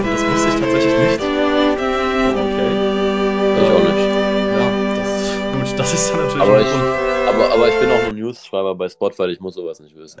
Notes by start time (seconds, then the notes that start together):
0.00 G#3 E4 B4 E5
0.60 A3 A4 C5
1.18 B3 D4 G4 D5
1.77 C4 E5
2.34 G3 B3 D5
5.79 G4 B4
6.38 C4 C5 E5
6.94 B3
7.51 A3 A4 F5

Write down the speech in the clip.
Und das wusste ich tatsächlich nicht. Okay. Ich ähm, auch nicht. Ja, das gut. Das ist dann natürlich Aber ein ich, Grund. Aber, aber ich bin auch nur News-Schreiber bei Spotify, ich muss sowas nicht wissen.